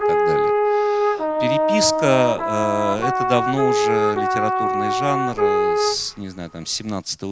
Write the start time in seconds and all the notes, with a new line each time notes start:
0.00 G#4
1.18 D#4
2.38 E4
3.01 F#4
3.57 G#4
4.15 F#4
5.37 G#4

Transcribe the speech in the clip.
так далее. Переписка э,– это давно уже литературный жанр с, не знаю, там, 17